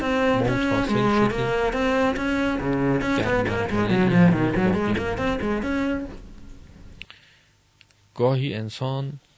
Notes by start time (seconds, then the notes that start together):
0.00 C4
0.48 C#4
0.88 G#3
1.30 A#3
1.73 C4
2.16 C#4
2.60 C#3
3.01 C#4
3.23 B3
3.48 A#3
3.70 G#3
3.90 F#3
4.11 F3
4.32 D#3
4.56 F#3
4.73 G#3
4.97 A#3
5.17 C4
5.41 G#3
5.62 C#4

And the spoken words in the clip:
موت حاصل شده. در مرحله ای هنوز باقی مونده. گاهی انسان